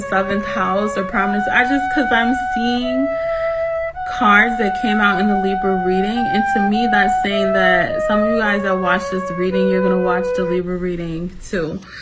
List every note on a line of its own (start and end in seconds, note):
0.00 1.11 C#5
1.11 2.79 F#5
2.81 3.93 E5
3.93 6.14 F#5
6.14 6.70 G5
6.70 7.27 F#5
7.29 7.86 E5
7.86 8.42 D#5
8.42 9.50 C#5
9.50 10.62 B4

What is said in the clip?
seventh house or prominence. I just cause I'm seeing cards that came out in the Libra reading. And to me, that's saying that some of you guys that watch this reading, you're to watch the Libra reading too.